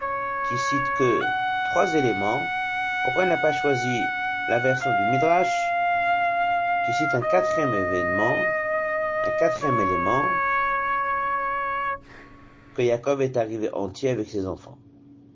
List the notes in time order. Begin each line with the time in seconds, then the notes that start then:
0.00 C#5
1.20 F#5
4.81 F5
7.21 D#5
9.61 C#5